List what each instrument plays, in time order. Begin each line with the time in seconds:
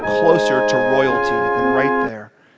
0.00 tuba G#3, trombone D#4, horn C5, trumpet G#5
1.05 tuba C#4, trombone F4, horn G#4
1.59 tuba C4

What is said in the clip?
closer to royalty than right there